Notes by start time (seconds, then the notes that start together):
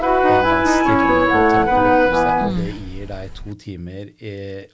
0.00 E4 F#4 B4 F#5
0.23 D#4
0.42 E4 G#5
0.64 D#4
0.84 C#4 C#5
1.05 B3
1.28 A3 F#5
1.65 B3 D#4 B4
2.08 E3 B3 G#5